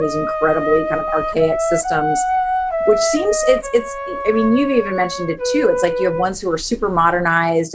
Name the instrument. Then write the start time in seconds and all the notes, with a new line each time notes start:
flute
0.00 D#5
1.37 E5
1.82 F#5
2.71 E5
3.15 D#5
3.61 C#5
5.38 B4